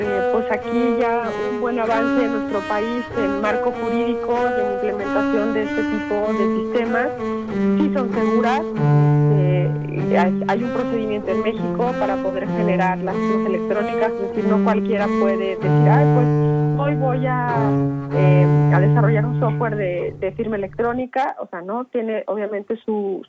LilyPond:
\new Staff \with { instrumentName = "double bass" } { \time 4/4 \tempo 4 = 96 b4 ais4 gis4 cis'4 | dis'4 cis'8 b8 ais4 b4 | cis'4 d'4 a4 b8 a8 | g4 a4 d2 |
g4 c'4 a8 f8 c'4 | f4 a4 ais4 g4 | a4 d2. | cis4 d2. | }